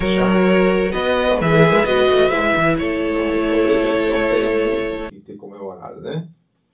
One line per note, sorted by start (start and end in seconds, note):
0.00 0.92 F#3
0.00 1.36 F#4
0.00 0.91 A#4
0.00 0.92 C#5
0.91 1.40 B3
0.91 2.77 B4
0.91 1.38 D#5
1.40 1.72 E3
1.40 1.87 G#4
1.40 1.85 E5
1.72 1.83 G#3
1.85 2.08 B3
1.85 2.32 F#4
1.85 2.29 D#5
2.10 2.30 A3
2.29 2.53 G#3
2.29 5.10 E4
2.29 2.75 E5
2.57 2.80 E3
2.78 5.10 A3
2.78 5.10 A4
2.78 5.10 C#5